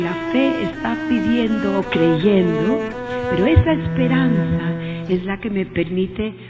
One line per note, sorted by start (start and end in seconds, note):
0.00 0.73 E4
0.74 1.47 D#4
1.47 1.83 C#4
1.83 2.20 B3
2.22 2.91 A3
2.91 3.64 B3
3.67 5.14 E3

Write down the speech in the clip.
la fe está pidiendo o creyendo, pero esa esperanza es la que me permite